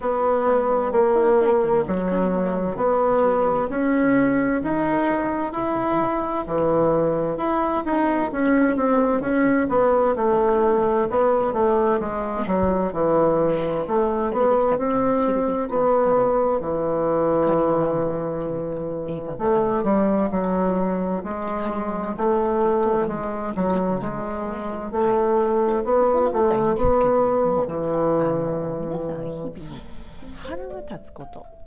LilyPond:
\new Staff \with { instrumentName = "bassoon" } { \time 4/4 \tempo 4 = 65 b4 ais4 fis4 b4 | cis'4 dis'4 e'4 e4 | e'8 dis'8 cis'8 c'8 cis'8 b8 a4 | b8 a8 gis8 fis8 e4 a8 b8 |
c'4 b4 e2~ | e4 a8 g8 fis4 gis4 | a4 gis8 fis8 gis4 a4 | b8 a8 b4 e2 | }